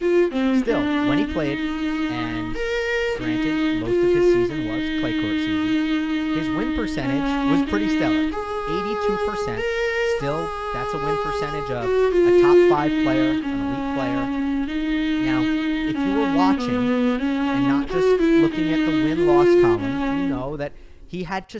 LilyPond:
\new Staff \with { instrumentName = "viola" } { \time 4/4 \tempo 4 = 94 f'8 c'8 d'4 dis'2 | ais'4 dis'4 f'4 dis'4~ | dis'2. cis'4 | dis'4 gis'2 ais'4 |
gis'2~ gis'8 fis'8 f'4 | dis'4 cis'2 dis'4~ | dis'4 cis'4 b4 cis'4 | fis'8 e'8 dis'4 f'4 cis'4 | }